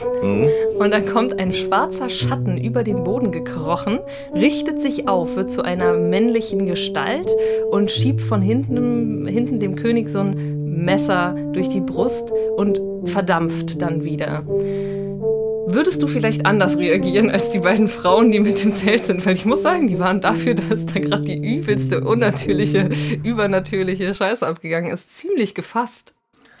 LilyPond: \new Staff \with { instrumentName = "tuba" } { \time 4/4 \tempo 4 = 83 b8 a8 g4 fis4 b,4 | b4 cis'4 d'4 b4 | a4 g4 a4 a,4 | d2. d'4 |
c'8 ais8 a8 g8 f8 e8 d4 | g4 a4 d4 d'8 c'8 | ais4 a8 g8 fis4 g8 fis8 | e4 d4 c4 d4 | }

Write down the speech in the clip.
Mhm. und dann kommt ein schwarzer Schatten über den Boden gekrochen, richtet sich auf, wird zu einer männlichen Gestalt und schiebt von hinten, hinten dem König so ein Messer durch die Brust und verdampft dann wieder. Würdest du vielleicht anders reagieren als die beiden Frauen, die mit dem Zelt sind? Weil ich muss sagen, die waren dafür, dass da gerade die übelste, unnatürliche, übernatürliche Scheiße abgegangen ist, ziemlich gefasst.